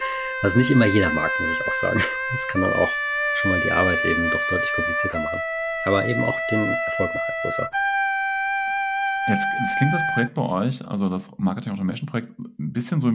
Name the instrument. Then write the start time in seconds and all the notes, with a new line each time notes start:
trumpet
0.00 C5
2.54 D5
5.14 E5
7.72 G5